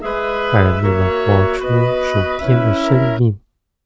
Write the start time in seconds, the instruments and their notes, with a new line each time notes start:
0.00 bassoon G#3, clarinet G#4, oboe B4, flute E5
0.81 bassoon A#3, clarinet F#4, oboe C#5
1.59 bassoon B3, oboe B4, flute D#5
2.38 bassoon C#4, clarinet E4, flute E5
2.83 oboe A#4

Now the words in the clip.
而你们活出属天的生命，